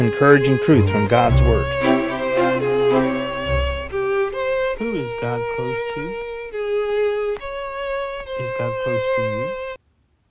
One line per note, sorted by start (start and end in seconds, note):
0.00 0.86 G#4
0.86 1.08 A#4
1.09 1.29 C5
1.29 2.16 C#5
2.16 2.59 C5
2.59 3.02 G#4
3.02 3.89 C#5
3.91 4.33 G4
4.33 4.76 C5
4.77 6.51 A#4
6.51 7.38 G#4
7.40 8.25 C#5
8.25 9.76 C5